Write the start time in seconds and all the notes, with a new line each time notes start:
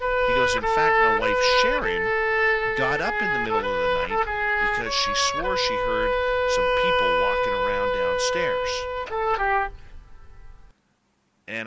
0.00 B4
0.61 A4
1.21 B4
1.82 A4
3.02 G#4
3.48 A4
3.62 B4
4.09 A4
4.26 G#4
4.85 C#5
5.43 B4
9.10 A4
9.37 G4